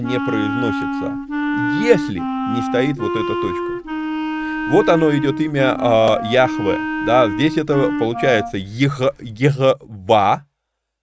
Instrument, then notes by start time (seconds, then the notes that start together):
clarinet
0.00 C#4
1.27 D4
2.13 C4
2.96 F4
3.84 D#4
5.54 D4
5.74 C4
5.96 A#3
6.38 D#4
7.66 D4
8.09 A#3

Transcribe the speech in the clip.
не произносится. если не стоит вот эта точка. Вот оно идет имя э, Яхве, да, здесь это получается Ех, Егва,